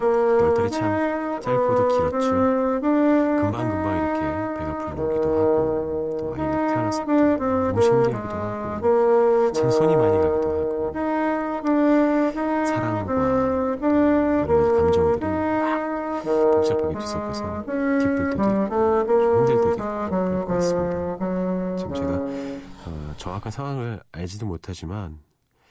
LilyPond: \new Staff \with { instrumentName = "bassoon" } { \time 4/4 \tempo 4 = 85 ais4 dis'4 b4 c'4 | d'4 dis'2 dis4~ | dis4 dis'4 d'8 c'8 ais8 gis8~ | gis8 ais4 dis2 dis'8~ |
dis'8 d'4 dis'4 c'4 d'8~ | d'8 ais4 dis'4. dis4 | gis4 cis'4 g8 a8 ais4 | gis8 fis8 f4 fis4 cis4 | }